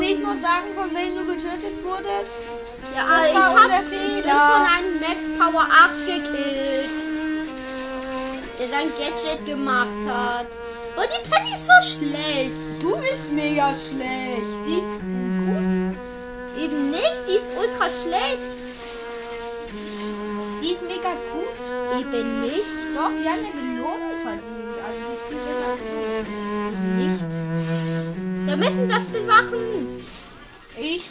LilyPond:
\new Staff \with { instrumentName = "cello" } { \time 4/4 \tempo 4 = 64 dis'2 ais4 c'4 | d'4 dis'4 d'4 dis'4 | c'4 ais4 gis4 ais4 | dis2. gis4 |
fis4 b2. | ais4 gis4 ais4 b8 cis'8 | dis'4 e'4 ais4 b8 a8 | gis8 fis8 e4 fis4 b,4 | }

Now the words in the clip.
nicht nur sagen, von wem du getötet wurdest. Ja, Das ich war hab unser ich bin Fehler. von einem Max Power 8 gekillt. Der sein Gadget gemacht hat. Und die Penny ist so schlecht. Du bist mega schlecht. Die ist gut. Eben nicht, die ist ultra schlecht. Die ist mega gut. Eben nicht. Doch, die hat eine Belohnung verdient. Also die ist viel besser als du. Eben nicht. Wir müssen das bewachen. Ich